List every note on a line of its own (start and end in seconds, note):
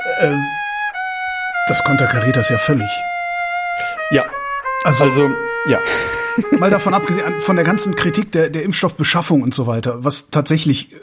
0.00 0.30 F#5
0.30 0.92 G#5
0.94 1.53 F#5
1.53 2.14 F5
2.14 2.75 D#5
2.78 3.96 F5
3.96 4.27 D#5
4.31 4.61 C#5
4.63 5.18 C5
5.18 6.41 A#4
6.42 8.26 G#4